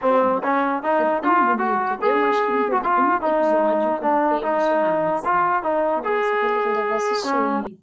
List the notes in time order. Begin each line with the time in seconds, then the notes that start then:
0.01 C4
0.43 C#4
0.82 D#4
1.23 F4
1.58 F#4
2.01 G#4
2.71 F#4
2.83 F4
3.21 D#4
4.01 D4
4.42 D#4
5.24 F4
5.62 D#4
6.03 G#4
7.23 C#4